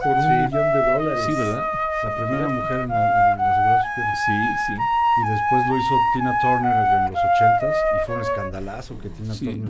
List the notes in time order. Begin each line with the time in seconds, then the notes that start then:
0.00 F#5
0.52 E5
0.98 D#5
2.88 F5
3.36 F#5
3.82 G#5
4.77 A#5
5.23 G#5
5.70 A#5
6.18 G#5
6.61 F#5
7.13 F5
7.59 D#5
8.07 C#5